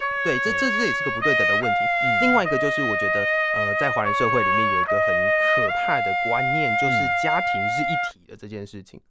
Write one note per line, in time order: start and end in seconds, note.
0.00 1.21 C#5
1.21 1.61 D#5
1.62 2.43 F5
2.44 4.04 D#5
4.04 4.85 C#5
4.86 5.68 D#5
5.68 8.11 F5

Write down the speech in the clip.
对，这这这也是个不对等的问题。嗯，另外一个就是，我觉得，呃，在华人社会里面有一个很可怕的观念，就是家庭是一体的这件事情。